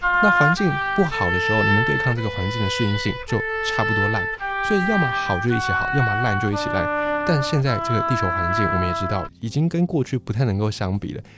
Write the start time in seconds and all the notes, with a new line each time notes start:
0.01 F4
0.56 G4
1.10 A4
2.16 B4
3.28 A4
4.39 G4
5.48 F#4
6.52 D4
7.66 E4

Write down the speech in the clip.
那环境不好的时候，你们对抗这个环境的适应性就差不多烂。所以，要么好就一起好，要么烂就一起烂。但现在这个地球环境，我们也知道，已经跟过去不太能够相比了。